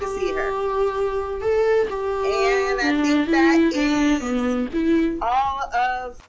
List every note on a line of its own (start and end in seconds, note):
0.00 1.41 G4
1.41 1.88 A4
1.89 2.81 G4
2.81 3.26 D4
3.26 3.73 E4
3.74 4.20 D4
4.20 4.67 B3
4.73 5.20 E4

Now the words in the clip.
to see her. And I think that is all of